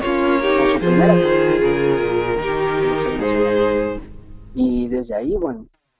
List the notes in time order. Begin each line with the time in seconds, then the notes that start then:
0.00 A#3 C#4 F4 C#5
0.42 D#4 G4
0.79 F3 F4 G#4 C5
1.23 D#3
1.61 C#3 A#4
2.00 A#2
2.36 D#3 D#4 G4
3.18 G#2 G#4 C5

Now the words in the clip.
en su primera competencia como selección nacional. Y desde ahí, bueno,